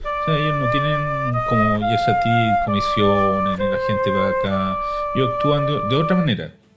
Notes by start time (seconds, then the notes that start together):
0.04 D5
1.32 D#5
1.80 F5
2.67 D5
3.58 C5
4.48 D5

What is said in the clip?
O sea, ellos no tienen como ti comisiones, ni la gente va acá. Ellos actúan de, otra manera.